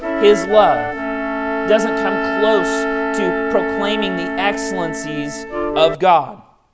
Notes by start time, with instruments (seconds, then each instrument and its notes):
0.00 bassoon C#4, clarinet E4, oboe A4, flute E5
0.47 clarinet D4, bassoon D4, flute F#5
0.91 bassoon A3, clarinet C#4, flute E5
5.49 bassoon D3, clarinet F4, flute D5
5.71 clarinet G4, flute E5